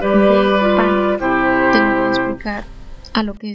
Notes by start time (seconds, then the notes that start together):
0.00 G3 G4 B4 D5
0.61 F4
1.19 C3 E4 G4 C5